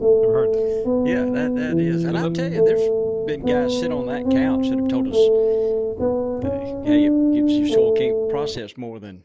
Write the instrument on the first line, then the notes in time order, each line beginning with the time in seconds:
tuba
0.00 A3
0.84 B3
1.68 E3
2.54 A3
3.43 B3
4.24 C4
5.11 A3
5.99 B3
6.42 C#4
6.85 D4
7.69 A3